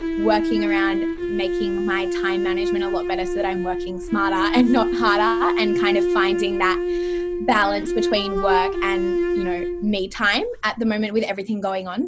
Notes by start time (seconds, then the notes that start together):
0.00 E4
1.17 F4
4.08 E4
4.66 F4
7.57 D#4
7.86 F4
8.15 G4
8.73 F4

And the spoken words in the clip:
working around making my time management a lot better so that I'm working smarter and not harder and kind of finding that balance between work and you know me time at the moment with everything going on.